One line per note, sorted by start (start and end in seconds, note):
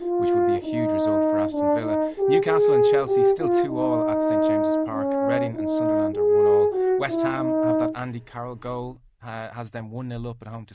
0.00 0.61 F4
0.62 1.51 D#4
1.51 1.81 D4
1.81 2.11 D#4
2.17 2.43 G4
2.43 3.04 G#4
3.06 3.37 G4
3.38 3.67 F4
3.67 4.89 D#4
4.89 5.50 C#4
5.53 6.13 D#4
6.13 6.72 G#4
6.72 7.02 F#4
7.08 7.34 E4
7.34 7.95 D#4